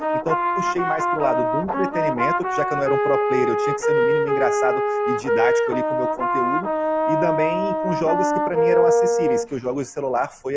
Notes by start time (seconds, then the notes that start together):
0.00 D#4
0.29 F4
0.77 F#4
0.98 F4
1.19 D#4
1.72 C#4
1.92 D#4
2.18 F4
2.43 F#4
2.85 G#4
3.81 A#4
4.27 G#4
5.26 A#4
5.71 D#4
6.19 F4
6.64 D#4
8.07 D4
8.52 A#3